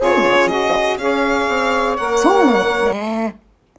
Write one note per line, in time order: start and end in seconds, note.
0.00 0.96 C#3
0.00 0.49 F4
0.00 0.97 G#4
0.00 0.47 C#5
0.47 0.98 F#4
0.47 0.97 D#5
0.96 1.45 C#4
0.96 1.98 G#4
0.96 2.93 C#5
0.96 1.96 F5
1.49 1.98 C4
1.97 2.93 A#3
1.97 2.93 A#4
1.97 2.93 F#5